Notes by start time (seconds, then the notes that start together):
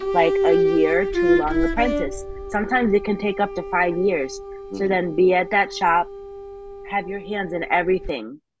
0.00 G4
1.13 F4
1.48 E4
1.76 D4
2.05 G4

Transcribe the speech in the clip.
like a year too long apprentice. Sometimes it can take up to five years. Mm-hmm. So then be at that shop, have your hands in everything